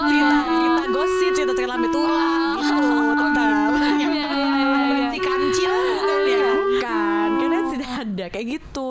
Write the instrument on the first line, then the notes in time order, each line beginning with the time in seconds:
clarinet
0.00 D4
0.44 E4
0.83 F#4
1.73 E4
2.57 D4
4.27 C#4
5.15 F#4
5.98 G4
6.88 E4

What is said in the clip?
cerita cerita gosip cerita cerita lambe turah gitu Oh tetap gitu. Iya, iya, iya, Bukan iya. si kancil bukan ya. Bukan, karena tidak ada kayak gitu.